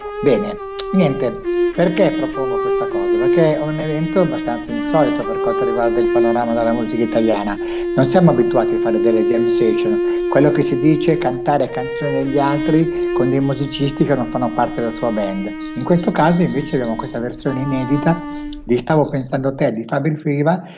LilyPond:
\new Staff \with { instrumentName = "viola" } { \time 4/4 \tempo 4 = 103 gis'4 g'4. f'8 dis'4 | g'4 f'4 dis'2 | d'4 g'4 f'4 dis'4~ | dis'4 f'2.~ |
f'1 | ais'4 dis'4 f'4 dis'4~ | dis'1~ | dis'2 d'2 | }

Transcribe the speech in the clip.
Bene, niente, perché propongo questa cosa? Perché è un evento abbastanza insolito per quanto riguarda il panorama della musica italiana. Non siamo abituati a fare delle jam session. Quello che si dice cantare canzoni degli altri con dei musicisti che non fanno parte della tua band. In questo caso invece abbiamo questa versione inedita di Stavo pensando te di Fabio Friva